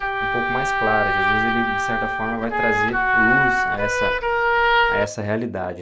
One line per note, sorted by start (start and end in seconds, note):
0.00 2.46 G4
2.50 2.92 G#4
2.92 3.78 F#4
3.78 4.21 B4
4.21 5.06 A#4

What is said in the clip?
um pouco mais clara. Jesus, ele, de certa forma, vai trazer luz a essa, a essa realidade.